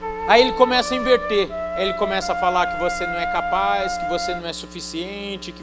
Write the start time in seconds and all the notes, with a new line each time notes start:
0.01 A4
0.72 D5
1.49 E5
2.20 F5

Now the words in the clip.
aí ele começa a inverter. Ele começa a falar que você não é capaz, que você não é suficiente, que